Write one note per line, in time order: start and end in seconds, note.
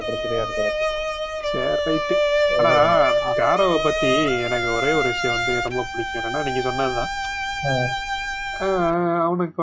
0.00 1.42 D#5
1.42 3.56 D5
3.56 4.27 D#5
4.27 5.70 F5
5.70 8.91 G5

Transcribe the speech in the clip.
பிரச்சனையா இருக்கு எனக்கு. சரி ரைட்டு. ஆனா காரோவை பத்தி எனக்கு ஒரே ஒரு விஷயம் வந்து ரொம்ப பிடிக்கும். என்னன்னா நீங்க சொன்னதுதான். அவனுக்கு